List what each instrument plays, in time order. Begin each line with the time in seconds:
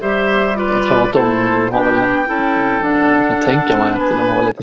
0.00 bassoon G3, clarinet G4, oboe C5, flute E5
0.54 clarinet F4, oboe B4, flute D5
1.11 bassoon A3, clarinet E4, oboe A4, flute C5
1.71 bassoon B3, clarinet D4, oboe G4, flute G5
2.25 bassoon C#4, clarinet E4, oboe A4
2.80 bassoon D4, clarinet D4, flute F#5
3.69 bassoon C4
3.93 bassoon B3, oboe B4, flute G#5